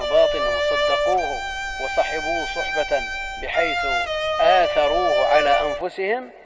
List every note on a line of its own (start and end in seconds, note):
0.00 1.15 D5
1.17 3.48 G5
3.53 4.06 F5
4.06 4.63 D#5
4.63 5.78 D5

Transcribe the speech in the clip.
وباطنا وصدقوه وصحبوه صحبة بحيث آثروه على أنفسهم